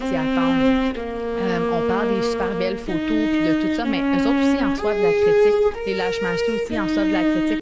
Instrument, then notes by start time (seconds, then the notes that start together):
viola
0.00 C4
0.95 A#3
2.87 D#4
3.83 C#4
4.78 G#4
5.74 A#4
6.70 D#4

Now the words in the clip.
t'y attendes. Euh, on parle des super belles photos puis de tout ça, mais eux autres aussi en reçoivent de la critique. Les lâches m'acheter aussi en reçoivent de la critique